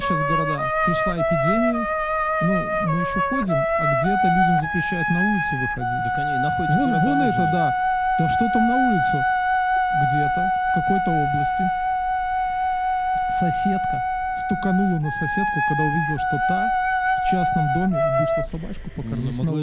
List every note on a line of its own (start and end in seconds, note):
0.00 0.56 C#5
0.56 1.14 D#5
1.16 1.72 E5
1.72 2.86 D#5
2.86 3.44 C#5
3.47 4.03 E5
4.03 4.61 F#5
4.61 5.77 G#5
5.78 15.01 F#5
15.02 16.15 G#5
16.15 17.88 F#5
17.90 18.48 E5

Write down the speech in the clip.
сейчас города? Пришла эпидемия, ну, мы еще ходим, а где-то людям запрещают на улицу выходить. Так они эти вон вон это, нужны? да. Да что там на улицу? Где-то, в какой-то области, соседка стуканула на соседку, когда увидела, что та частном доме вышла собачку Ну, покормить на могла